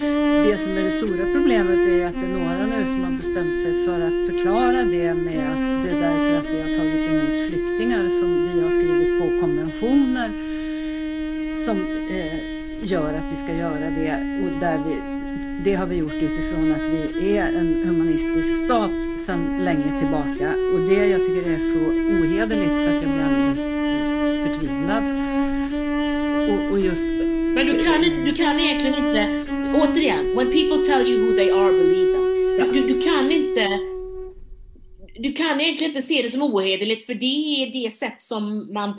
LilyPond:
\new Staff \with { instrumentName = "viola" } { \time 4/4 \tempo 4 = 56 d'8 dis'8 f'4 c'4 f'4~ | f'4 c'8 d'8 dis'4 f'4~ | f'4 dis'2. | cis'2. dis'4 |
e'2 cis'4 fis'4 | e'4 d'8 cis'8 d'4 cis'4 | d'4 e'4. d'4 cis'8 | fis'1 | }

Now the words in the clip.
Det som är det stora problemet är att det är några nu som har bestämt sig för att förklara det med att det är därför att vi har tagit emot flyktingar som vi har skrivit på konventioner som eh, gör att vi ska göra det. Och där vi, det har vi gjort utifrån att vi är en humanistisk stat sedan länge tillbaka. Och det jag tycker är så ohederligt så att jag blir alldeles eh, förtvivlad. Och, och just men du kan, inte, du kan egentligen inte, återigen, when people tell you who they are, believe them. Du, du, du kan inte du kan egentligen inte se det som ohederligt för det är det sätt som man